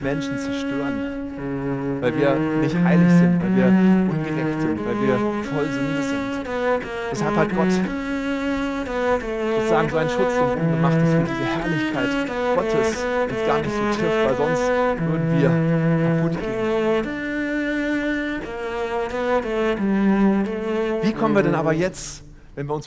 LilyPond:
\new Staff \with { instrumentName = "cello" } { \time 4/4 \tempo 4 = 88 cis'2 cis4 dis4 | f4 fis4 dis4 gis4 | cis'4. b8 ais8 gis8 fis8 cis'8~ | cis'4 b8 a4 b4 e8~ |
e8 e'8 dis'8 cis'8 b8 a8 b8 a8 | gis8 a8 b4 e2 | a4 d'2 ais4 | b8 a8 g4 a4 d4 | }